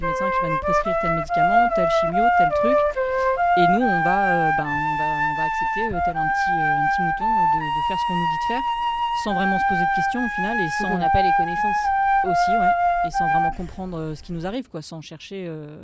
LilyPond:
\new Staff \with { instrumentName = "flute" } { \time 4/4 \tempo 4 = 142 c''4. d''8 e''4 f''4 | e''4 f''4 d''4 c''4 | f''4 g''2 a''4~ | a''2 f''8 g''4.~ |
g''4 a''4 ais''2~ | ais''2 g''2 | gis''2 g''4 gis''4 | g''4 f''2 g''4 | }